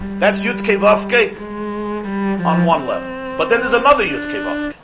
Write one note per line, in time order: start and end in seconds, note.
0.00 1.34 G3
1.38 2.04 G#3
2.04 2.38 G3
2.38 2.70 F3
2.70 4.04 C4
4.05 4.72 D4